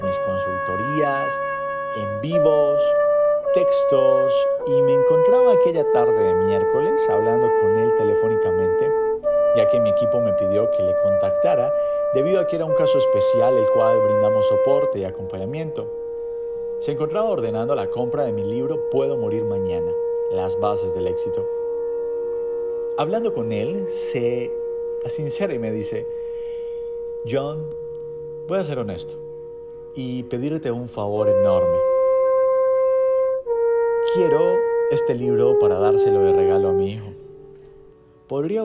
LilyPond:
\new Staff \with { instrumentName = "horn" } { \time 4/4 \tempo 4 = 52 cis''2 d''4 cis''4 | b'4 a'2. | d''2. c''4~ | c''4 ais'2.~ |
ais'1~ | ais'1~ | ais'2. c''4~ | c''4 ais'4. gis'8 g'4 | }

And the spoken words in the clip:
mis consultorías, en vivos, textos y me encontraba aquella tarde de miércoles hablando con él telefónicamente, ya que mi equipo me pidió que le contactara debido a que era un caso especial el cual brindamos soporte y acompañamiento. Se encontraba ordenando la compra de mi libro Puedo morir mañana, las bases del éxito. Hablando con él, se sincera y me dice, John, voy a ser honesto y pedirte un favor enorme. Quiero este libro para dárselo de regalo a mi hijo. ¿Podría